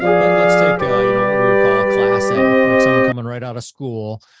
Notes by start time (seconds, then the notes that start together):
0.00 F3 G#4 D5 F5
0.78 G3 G4 B4 D5
2.34 C4 C5 D#5